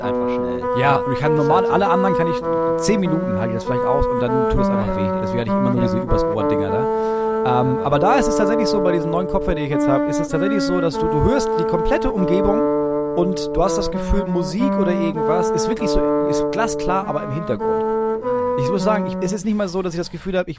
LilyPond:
\new Staff \with { instrumentName = "bassoon" } { \time 4/4 \tempo 4 = 99 b,4 b4 ais4 b4 | e4 fis4 b4 a8 g8 | fis4 g8 fis8 e8 d8 a4~ | a4 d2. |
d'4 cis'4 a2 | d2~ d8 e8 fis4 | g4 a4 d2 | gis4 a4 b4 fis4 | }